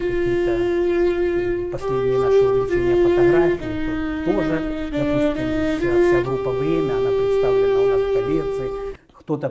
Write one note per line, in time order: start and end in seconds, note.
0.00 1.77 F4
1.80 2.68 G4
2.68 3.58 F4
3.59 4.92 D#4
4.92 5.35 D4
5.35 5.80 D#4
5.80 6.24 F4
6.24 8.93 G4